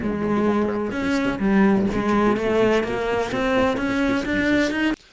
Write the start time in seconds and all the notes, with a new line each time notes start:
0.02 G#3
0.91 C#4
1.39 G3
1.92 G#3
2.36 A3
2.83 A#3
3.31 C4
3.76 C#4
4.25 D4
4.71 D#4